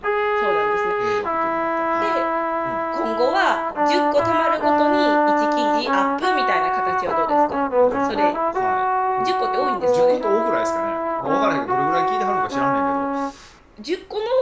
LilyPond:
\new Staff \with { instrumentName = "trombone" } { \time 4/4 \tempo 4 = 144 gis'2. e'4~ | e'1~ | e'4 d'4 e'4 d'4~ | d'2 cis'4 fis'4~ |
fis'4 e'8 d'8 cis'8 b8 cis'8 d'8 | e'8 fis'2. b8~ | b8 e'2~ e'8 cis'4 | fis'2 cis'2 | }